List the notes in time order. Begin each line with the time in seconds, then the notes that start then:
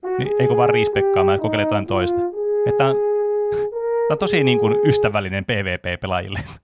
0.03 F#4
0.24 G#4
0.92 G4
1.38 D#4
1.87 F4
2.33 G#4
3.71 A#4
4.18 G#4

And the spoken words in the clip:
niin eikö vaan riispekkaamaan ja kokeile jotain toista. Että on, tämä on tosi niin kuin ystävällinen PvP-pelaajille